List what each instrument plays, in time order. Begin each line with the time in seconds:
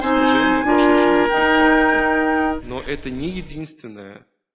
0.00 bassoon C4, clarinet D#4, oboe C5, flute G#5
0.63 bassoon D4, clarinet F4, oboe A#4
1.28 clarinet D#4, bassoon D#4, flute G5